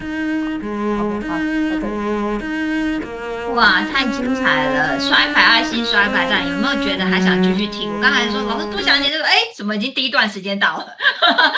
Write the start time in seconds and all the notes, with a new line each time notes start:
0.00 D#4
0.61 G#3
1.21 D#4
1.81 G#3
2.40 D#4
3.03 A#3
3.66 D#4
3.93 C#4
4.26 C4
4.85 C#4
5.16 D4
5.44 D#4
5.75 A#3
6.04 C4
6.36 C#4
6.97 F#3
7.56 G#3
8.80 C#4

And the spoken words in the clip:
好，OK，好，到这里。哇，太精彩了！刷一排爱心，刷一排赞，有没有觉得还想继续听？我刚才说老师多讲点这个，哎，怎么已经第一段时间到了？